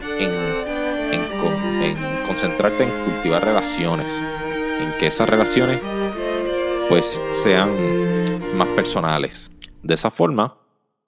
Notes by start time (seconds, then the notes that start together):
0.00 D4 A4 D5 F#5
0.35 C4
0.65 B3 D4 G5
0.97 A3
1.28 G3 G4 A#5
1.62 F4
1.94 C4 D#4 C5 G5
2.26 A#3
2.60 G#3 F5
3.22 A#3 D4 A#4
3.86 D#3 D#4 G5
4.52 D#4
5.15 D4 F4 F5
5.81 G3 G4 D#5
6.13 A3 F4 C5
6.45 A#3 D5
6.80 A#4
7.13 D#3 G4 C5
7.75 F3 F4 A4
8.08 D#4
8.39 A#2 D4 F4 A#4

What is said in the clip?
en, en, concentrarte en cultivar relaciones, en que esas relaciones pues sean más personales. De esa forma